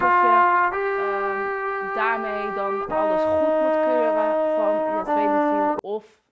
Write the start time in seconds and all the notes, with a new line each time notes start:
0.00 F4
0.72 G4
2.90 D#4
5.05 D4